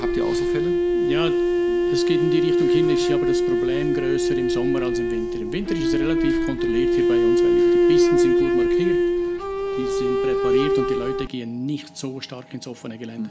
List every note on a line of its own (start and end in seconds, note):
0.00 5.62 F4
5.66 6.58 E4
6.58 9.39 F4
9.39 11.26 G4